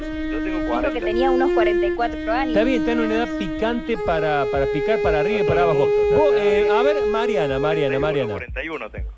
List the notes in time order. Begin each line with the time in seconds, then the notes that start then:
0.00 D#4
1.00 F4
1.98 D#4
3.94 G#4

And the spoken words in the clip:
Yo tengo 40. Dijo que tenía unos 44 años. Está bien, está en una edad picante para, para picar para arriba y para abajo. gusto, está Vos, claro. eh, a ver, Mariana, Mariana, 41, Mariana. 41 tengo.